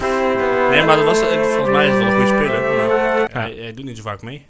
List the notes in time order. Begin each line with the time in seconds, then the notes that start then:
0.00 C4 E4 G4 C5
0.39 B3
0.82 A3 A4
1.24 C5
1.63 G3 G4 D5
2.04 B4
2.45 A3 C5 E5
2.88 A4 F#5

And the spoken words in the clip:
Nee. nee, maar dat was, eh, volgens mij is het wel een goede speler, maar hij, hij doet niet zo vaak mee.